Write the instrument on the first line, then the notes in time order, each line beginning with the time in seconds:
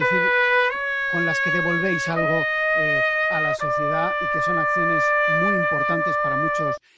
trumpet
0.00 B4
0.70 C#5
2.15 D#5
3.59 D5